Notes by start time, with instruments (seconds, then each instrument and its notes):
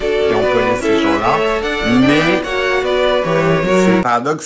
0.00 cello D4, viola F#4, violin A4 D5
0.22 cello C#4
0.40 cello B3, violin B4
0.79 cello C#4, viola E4, violin A4 E5
1.01 violin B4
1.21 cello A3, viola A4, violin C#5
1.61 cello D4, violin D5 F#5
1.83 cello C#4
2.01 cello B3, viola D4, violin G5
2.25 viola E4
2.42 cello A#3, viola F#4, violin C#5 F#5
2.82 cello B3, violin B4 D5
3.23 cello E3, viola G4, violin C#5
3.63 cello F#3, viola F#4, violin A#4
3.85 viola E4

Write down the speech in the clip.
qui employaient ces gens-là, mais euh, c'est le paradoxe,